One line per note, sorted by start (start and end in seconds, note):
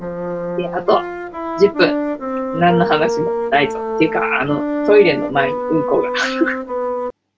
0.00 0.85 F3
0.85 1.30 F4
1.32 1.73 E4
1.73 2.18 D4
2.19 2.63 C4
2.67 3.51 A#3
3.51 4.40 A3
4.46 5.32 D4
5.32 6.20 B3
6.20 6.65 C4
6.66 7.10 B3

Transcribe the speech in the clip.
で、あと 10分。何の話もないぞ。っていうか、あの、トイレの前にうんこが